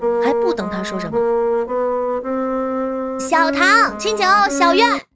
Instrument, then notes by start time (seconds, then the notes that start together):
bassoon
0.00 A#3
0.58 G#3
1.10 A#3
1.66 B3
2.22 C4
3.31 C#4
3.87 G#3
4.44 C#4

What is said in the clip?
还不等他说什么，小唐、青九、小苑，